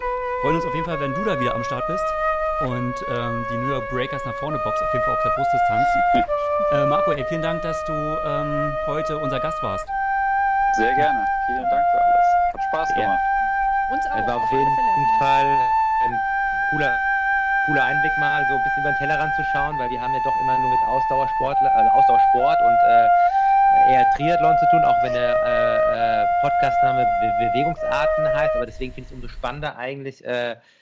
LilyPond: \new Staff \with { instrumentName = "flute" } { \time 4/4 \tempo 4 = 67 b'4 cis''4 dis''4 cis''4~ | cis''4 dis''4 f''4 d''4 | dis''2. g''4~ | g''4 f''4 g''2 |
a''2 g''2~ | g''2 a''2 | g''4 f''4 g''4 f''4 | dis''4 f''2 dis''4 | }